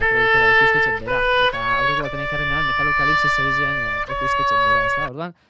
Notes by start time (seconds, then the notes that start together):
0.00 A4
1.06 B4
1.52 C#5
2.03 D5
4.08 C#5